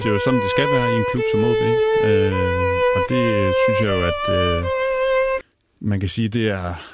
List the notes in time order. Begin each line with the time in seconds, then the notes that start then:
0.00 B4
1.16 A4
2.31 B4
3.08 C5
3.86 D5
4.63 C5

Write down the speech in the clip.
det er jo sådan, det skal være i en klub som OB. Øh, og det synes jeg jo, at... Øh, man kan sige, det er